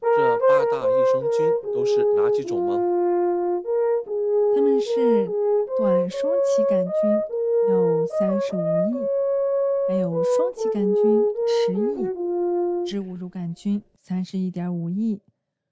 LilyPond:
\new Staff \with { instrumentName = "horn" } { \time 4/4 \tempo 4 = 148 ais'4 c''8 ais'8 c''4 ais'4 | gis'2 f'2~ | f'4 ais'4 gis'2 | ais'4 gis'4 c''4 cis''4~ |
cis''4 dis''4 ais'2 | dis''8 cis''8 dis''4 cis''2~ | cis''4 b'4 a'8 gis'4. | ais'4 gis'8 fis'8 f'2 | }